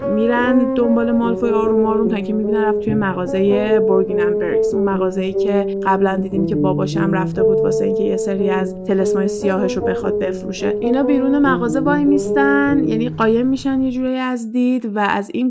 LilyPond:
\new Staff \with { instrumentName = "tuba" } { \time 4/4 \tempo 4 = 147 cis'4 c'4 cis'4 fis8 gis8 | a8 gis8 fis4 gis4 cis4 | cis'8 b8 a4 gis4 a8 g8 | fis4 g2 fis8 e8 |
d4 e4 a2~ | a8 gis8 fis4 gis4 cis'8 b8 | ais8 gis8 fis4 gis8 ais8 b4 | f8 dis8 f8 g8 gis4 dis4 | }